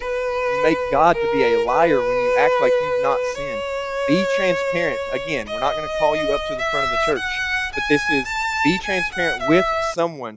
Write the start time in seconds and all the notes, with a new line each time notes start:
0.00 B4
1.13 A#4
1.67 B4
3.34 C#5
5.46 D#5
6.58 E5
7.15 F#5
7.73 G#5
8.24 A5
8.83 G#5
9.12 F#5
9.39 E5